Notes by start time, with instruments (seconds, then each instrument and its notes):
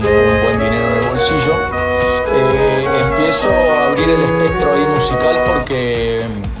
0.00 tuba G#3, trombone G#4, horn C5, trumpet D#5
0.56 tuba C#4, horn C#5, trumpet E5
0.85 tuba B3
1.13 tuba A#3, trombone F#4, trumpet F#5
1.69 tuba B3, horn B4, trumpet D#5
2.24 tuba G#3, trombone E4, trumpet G#5
2.56 trombone D#4
2.81 tuba A#3, trombone C#4, horn C#5, trumpet F#5
3.11 trumpet E5
3.40 tuba B3, trombone D#4, trumpet D#5
3.67 trombone F#4, horn B4
3.95 tuba E3, trombone G#4, trumpet C#5
4.52 tuba F#3, trombone F#4, horn A#4
5.10 tuba B3, horn B4, trumpet D#5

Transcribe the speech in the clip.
un buen dinero en el bolsillo. Eh, empiezo a abrir el espectro ahí musical porque